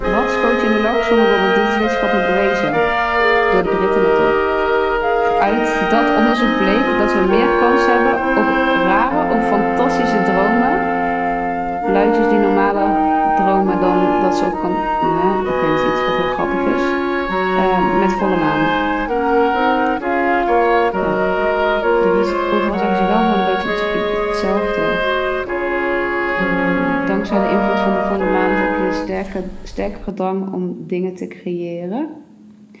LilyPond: <<
  \new Staff \with { instrumentName = "flute" } { \time 4/4 \tempo 4 = 66 gis''4 e''16 g''8. f''2 | dis''4. f''8 g''4 gis''4 | g''2 f''2~ | f''2 g''4 gis''4 |
ais''4 gis''2 ais''4 | gis''4 fis''4 f''4 dis''4 | cis''4 fis''4 dis''2 | cis''2 dis''4 b'4 | }
  \new Staff \with { instrumentName = "oboe" } { \time 4/4 dis''2. d''4 | ais'2 dis''2 | cis''4 c''4 a'2~ | a'4 ais'2.~ |
ais'4 dis''4 cis''2 | c''4 ais'4 gis'8 cis''8 ais'4~ | ais'8 c''8 cis''2 c''4 | gis'2 ais'4 gis'4 | }
  \new Staff \with { instrumentName = "clarinet" } { \time 4/4 gis'4 ais'4 c''4 ais'8 gis'8 | g'4. gis'8 ais'4 dis'8 f'8~ | f'4 e'4 c'2~ | c'4 d'4 dis'4 f'4 |
dis'8 fis'4. f'4 fis'8 f'8 | dis'4 cis'8 dis'8 f'4 fis'4 | f'4 ais'4 gis'4. fis'8 | f'4 cis'4 ais4 dis'4 | }
  \new Staff \with { instrumentName = "bassoon" } { \time 4/4 c'4 ais4 gis4 ais4 | dis2 dis'8 d'8 c'4 | ais4 c'4 f2~ | f4 ais4 dis'4 d'4 |
dis'4 b4 cis'4 fis4 | gis4 ais8 c'8 cis'8 ais8 fis8 gis8 | ais8 gis8 fis4 gis2 | cis4 f4 g4 gis4 | }
>>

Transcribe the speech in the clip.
Wat schoot je in de lach? Zonder dolle, dit is wetenschappelijk bewezen. Door de Britten, maar toch. Uit dat onderzoek bleek dat we meer kans hebben op rare of fantastische dromen. Luidjes die normaler dromen dan dat ze op kan. Ja, oké, dat is iets wat heel grappig is. Eh, met volle maan. Ja, er is, overal zeggen ze wel gewoon een beetje het- hetzelfde. Eh, dankzij de invloed van de volle maan heb je sterke, sterkere om dingen te creëren.